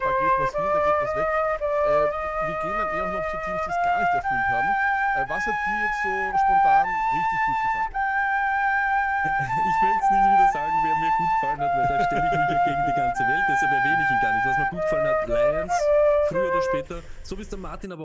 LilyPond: \new Staff \with { instrumentName = "flute" } { \time 4/4 \tempo 4 = 114 c''4 d''4 dis''4 d''4 | dis''2. f''4 | g''2 gis''2 | g''4 a''2 g''4~ |
g''2 a''4 g''4 | a''2 f''2~ | f''4 g''2. | dis''4 d''8 dis''16 f''16 d''4 c''4 | }